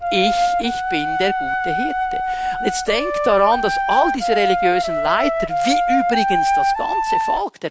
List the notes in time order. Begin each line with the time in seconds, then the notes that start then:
0.00 F5
0.61 F#5
2.87 D5
3.51 G5
4.19 F5
4.82 E5
5.48 F5
6.12 G5
6.74 A5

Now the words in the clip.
Ich, ich bin der gute Hirte. Und jetzt denkt daran, dass all diese religiösen Leiter, wie übrigens das ganze Volk der